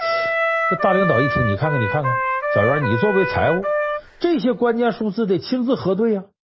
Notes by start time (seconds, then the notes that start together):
0.00 E5
0.78 D5
1.61 B4
2.03 C5
2.41 D5
2.81 B4
3.62 D5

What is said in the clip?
这大领导一听，你看看，你看看，小袁，你作为财务，这些关键数字得亲自核对呀，